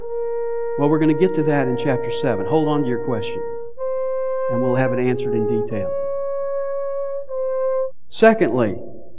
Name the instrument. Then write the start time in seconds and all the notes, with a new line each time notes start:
horn
0.00 A#4
3.77 C5
5.05 G#4
5.69 C#5
7.27 C5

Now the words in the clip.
Well, we're going to get to that in chapter 7. Hold on to your question, and we'll have it answered in detail. Secondly,